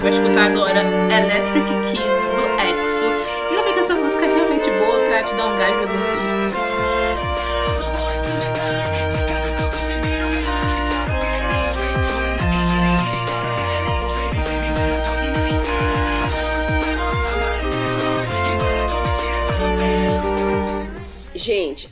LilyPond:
<<
  \new Staff \with { instrumentName = "violin" } { \time 4/4 \tempo 4 = 92 g'4 d''2 c''4 | f''4 d''4 ais'4 c''4 | d''4 e''4 f''4 d''4 | g''2.~ g''8 gis''8 |
ais''4 gis''4 g''4 a''4 | ais''2 g''2 | gis''4 g''4 f''4 dis''4 | f''8 dis''8 d''2 ais'4 | }
  \new Staff \with { instrumentName = "violin" } { \time 4/4 d'4 a'4 ais'4 c''8 ais'8 | a'4 ais'4 g'4 a'4 | ais'2 c''4 ais'4~ | ais'1~ |
ais'4 c''8 d''8 dis''2 | d''2 ais'2~ | ais'2. dis'4 | c''4 ais'4 a'4 g'4 | }
  \new Staff \with { instrumentName = "trombone" } { \time 4/4 ais4 d'4 g'4 f'4~ | f'2 dis'2 | f'4 g'4 f'2 | dis'1 |
f'4 dis'8 f'8 g'4 f'4~ | f'2 dis'2 | f'4 dis'4 f'8 gis'8 g'4 | f'2 d'2 | }
  \new Staff \with { instrumentName = "cello" } { \time 4/4 g4 fis4 g4 a4 | d'4 ais4 dis'4 d'8 c'8 | ais4 a8 g8 a4 ais4 | dis2. dis'4 |
d'4 c'2 f4 | ais2 dis4 dis'4 | d'4 dis'4 ais4 c'4 | a4 ais4 fis4 g4 | }
>>